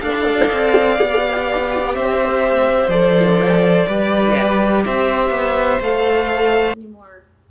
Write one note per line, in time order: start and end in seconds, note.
0.00 0.50 D4
0.00 0.98 A4
0.00 1.95 D5
0.00 1.94 F5
0.51 0.99 C4
0.98 1.96 B3
0.98 2.90 G4
1.94 2.88 C4
1.94 3.87 C5
1.94 2.90 E5
2.88 3.84 F3
2.88 3.87 A4
2.88 4.83 D5
3.87 4.85 G3
3.87 5.80 G4
3.87 4.84 B4
4.85 5.30 C4
4.85 6.74 C5
4.85 5.82 E5
5.30 5.78 B3
5.80 6.74 A3
5.80 6.74 A4
5.80 6.74 F5